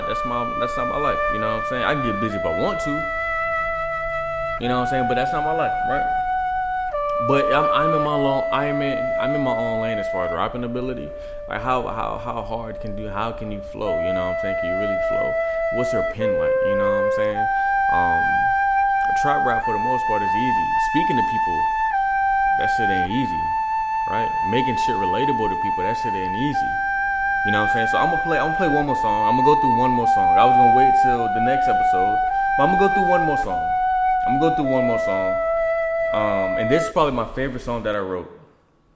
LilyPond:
\new Staff \with { instrumentName = "flute" } { \time 4/4 \tempo 4 = 52 d''2 e''2 | fis''2 d''4 e''4~ | e''4 d''2. | e''2 c''4 g''4~ |
g''4 a''2 g''4 | a''2. g''4~ | g''4 a''4 g''4 fis''4 | g''4 fis''4 e''2 | }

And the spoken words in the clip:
That's my. That's not my life. You know what I'm saying? I can get busy if I want to. You know what I'm saying? But that's not my life, right? But I'm I'm in my long I'm in I'm in my own lane as far as rapping ability. Like how how how hard can you how can you flow? You know what I'm saying? Can you really flow? What's your pen like? You know what I'm saying? Um, trap rap for the most part is easy. Speaking to people, that shit ain't easy, right? Making shit relatable to people, that shit ain't easy. You know what I'm saying? So I'm gonna play. I'm gonna play one more song. I'm gonna go through one more song. I was gonna wait till the next episode, but I'm gonna go through one more song. I'm gonna go through one more song. Um, and this is probably my favorite song that I wrote.